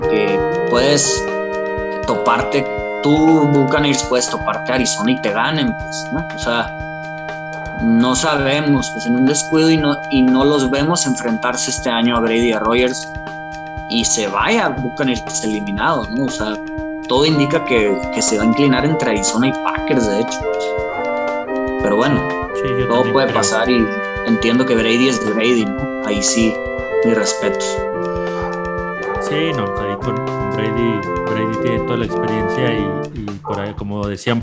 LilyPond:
<<
  \new Staff \with { instrumentName = "trumpet" } { \time 4/4 \tempo 4 = 58 dis''2 f''2 | g''1~ | g''1~ | g''1~ |
g''8. f''2 g''4 f''16~ | f''8. dis''4 d''2~ d''16~ | d''8. e''2~ e''16 d''4~ | d''4 c''2 d''4 | }
  \new Staff \with { instrumentName = "horn" } { \time 4/4 g'8 gis'8 ais'4 c''4 ais'4~ | ais'1~ | ais'1~ | ais'1~ |
ais'2.~ ais'8. c''16~ | c''16 d''8 g'8 a'8 b'2~ b'16~ | b'8. c''2.~ c''16 | b'4 g'4 a'8 g'8 f'4 | }
  \new Staff \with { instrumentName = "trombone" } { \time 4/4 ais4 dis'2 d'4 | dis'1~ | dis'1~ | dis'1~ |
dis'8. f'8 dis'8 f'8 d'8 dis'4~ dis'16~ | dis'16 d'8 dis'8 f'8 g'2~ g'16~ | g'2 a'2 | g'8 f'8 e'4 c'4 a4 | }
  \new Staff \with { instrumentName = "tuba" } { \time 4/4 dis8 f8 g4 gis4 ais4 | dis1~ | dis1~ | dis2.~ dis8. dis'16~ |
dis'8. d'8 c'8 d'8 ais8 dis'8 c'8 a16~ | a16 b8 c'4 g2~ g16~ | g8. c'8. b8 a8 g8 f4 | g4 c4 f8 e8 f8 d8 | }
>>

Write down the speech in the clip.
que puedes toparte, tú Buccaneers puedes toparte a Arizona y te ganen, pues, ¿no? O sea, no sabemos, pues en un descuido y no, y no los vemos enfrentarse este año a Brady y a Rogers y se vaya Buccaneers eliminado, ¿no? O sea, todo indica que, que se va a inclinar entre Arizona y Packers, de hecho. Pero bueno, todo puede pasar y entiendo que Brady es Brady, ¿no? Ahí sí, mis respetos. Sí, no, ahí con, Brady, Brady tiene toda la experiencia y, por ahí, como decían